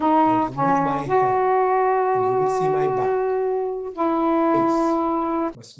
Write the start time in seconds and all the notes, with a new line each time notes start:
0.00 D#4
0.54 C#4
1.06 F#4
3.93 E4